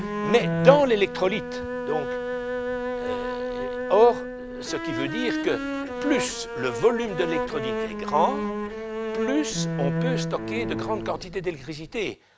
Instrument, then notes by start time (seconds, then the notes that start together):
cello
0.00 G#3
0.41 E3
0.80 B3
4.66 E4
5.07 D#4
5.47 C#4
5.87 B3
6.29 A#3
7.08 B3
7.49 A3
7.89 G#3
8.70 A3
9.53 E3
10.34 A2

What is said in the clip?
mais dans l'électrolyte. Donc, euh, or, ce qui veut dire que plus le volume de l'électronique est grand, plus on peut stocker de grandes quantités d'électricité.